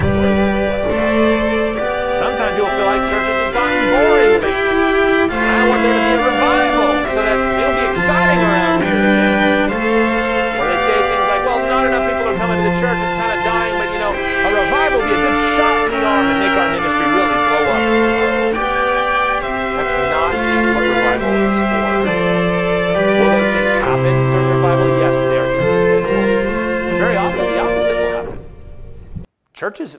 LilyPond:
<<
  \new Staff \with { instrumentName = "violin" } { \time 4/4 \tempo 4 = 68 d''2. e''4 | f''4 g''4 f''2 | e''4 a''4 g''4 f''4~ | f''4 e''4 a''2 |
g''4 f''4 g''4 f''4~ | f''4 g''4 e''4 f''4 | e''4 d''2 c''4~ | c''2. d''4 | }
  \new Staff \with { instrumentName = "viola" } { \time 4/4 b'4 c''4 d''4. c''8 | b'8 a'8 g'4 c''4 d''4 | c''2 b'4 c''4 | d''4 c''2.~ |
c''4 d''4 e''4 d''4 | c''4 d''4 c''4. b'8 | c''2 b'4 g'4~ | g'4 a'8 ais'8 c''4. ais'8 | }
  \new Staff \with { instrumentName = "cello" } { \time 4/4 g'4 a'4 g'2 | f'4 e'4 f'8 e'8 d'4 | g'4 f'8 e'8 d'4 a'4 | g'2 f'2 |
g'4 a'4 ais'4 a'4~ | a'4 g'2 f'4 | g'4 a'4 g'8 f'8 e'4~ | e'4 f'2. | }
  \new Staff \with { instrumentName = "double bass" } { \time 4/4 g4 a4 b4 c'4 | d'4 e'4 a4 b4 | c'4 f4 g4 a4 | b4 c'4 f4 f'4 |
e'4 d'4 cis'4 d'4 | a4 b4 c'8 b8 a4 | g4 f4 g4 c4~ | c4 f8 g8 a8 f8 ais4 | }
>>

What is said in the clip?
The Lord isn't going to bless that. Sometimes people feel like church has just gotten boring lately. And I want there to be a revival so that it will be exciting around here again. Or they say things like, well, not enough people are coming to the church, it's kind of dying, but you know, a revival will be a good shot in the arm and make our ministry really blow up and grow. That's not what revival is for. Will those things happen during revival? Yes, but they are incidental. And very often the opposite will happen. Churches,